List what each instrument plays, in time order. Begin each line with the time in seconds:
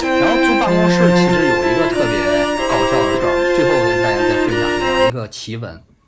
0.00 cello C4, viola E4, violin C5 G5
0.65 cello F3, viola F4, violin A5
1.30 cello F4
1.62 cello E4
1.91 cello D4, violin D5 A#5
2.57 cello E4, viola G4, violin C5
3.20 viola F4, cello F4, violin A5
4.16 cello D#4
4.49 cello D4, violin A#4 A#5
4.80 cello C4, violin C5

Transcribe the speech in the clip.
然后租办公室其实有一个特别搞笑的事儿，最后跟大家再分享一下一个奇闻。